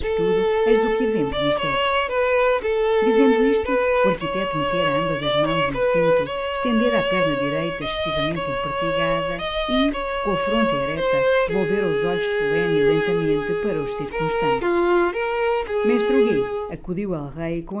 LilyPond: \new Staff \with { instrumentName = "violin" } { \time 4/4 \tempo 4 = 115 a'2~ a'8 d''8 cis''4 | b'4 a'2 b'4 | cis''2 d''8 cis''8 b'4 | cis''2. dis''4 |
cis''2 dis''4 cis''4~ | cis''4 c''4 gis'2~ | gis'2. ais'4 | f'4 ais'4 gis'2 | }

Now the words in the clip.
estudo, eis do que havemos mister. Dizendo isto, o arquiteto metera ambas as mãos no cinto, estendera a perna direita excessivamente empertigada e, com a fronte ereta, volvera os olhos solene e lentamente para os circunstantes. Mestre Huguet, acudiu ao rei com